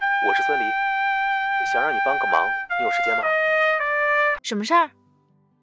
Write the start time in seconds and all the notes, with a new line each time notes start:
0.00 G5
2.69 F5
3.22 D#5
3.79 D5